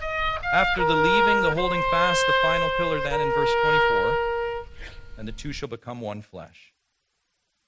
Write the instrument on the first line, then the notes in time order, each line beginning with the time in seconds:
oboe
0.00 D#5
0.42 F5
0.78 A#4
1.56 C5
3.10 A#4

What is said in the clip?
After the leaving, the holding fast, the final pillar, then in verse 24, and the two shall become one flesh.